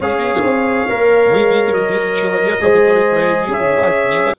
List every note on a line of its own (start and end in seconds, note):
0.00 0.40 C#4
0.00 0.88 G#4
0.00 2.61 C#5
0.00 1.73 F5
0.43 0.86 C4
0.88 1.31 A#3
0.88 2.61 A#4
1.31 1.71 G#3
1.71 2.58 F#3
1.71 3.47 D#5
2.61 3.47 G#3
2.61 4.34 G#4
2.61 3.49 C5
3.47 4.34 C#4
3.47 4.34 C#5
3.47 4.34 E5